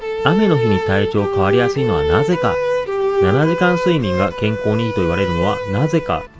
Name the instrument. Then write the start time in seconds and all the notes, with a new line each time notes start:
violin
0.00 A4
1.18 G4
1.76 A4
2.31 B4
2.86 G4
3.42 B4
4.02 C5
4.30 B4